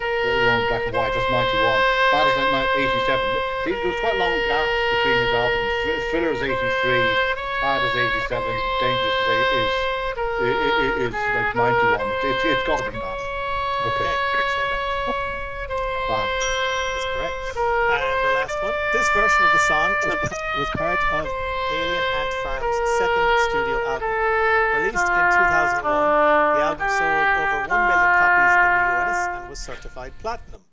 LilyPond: \new Staff \with { instrumentName = "oboe" } { \time 4/4 \tempo 4 = 65 ais'4 c''2. | ais'2. c''4 | cis''4 c''2 ais'4 | gis'8 ais'8 c''4 cis''2~ |
cis''4 c''2 ais'8 c''8 | d''2 dis''8 d''8 c''4~ | c''8 ais'4. a'4 f'4 | d'4 g'4 f'2 | }